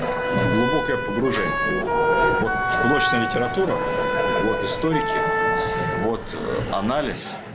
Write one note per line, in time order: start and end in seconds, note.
0.00 1.22 B4
1.23 1.85 C#5
1.85 2.44 A#4
2.44 3.67 F#4
3.68 4.91 B4
4.91 6.13 A4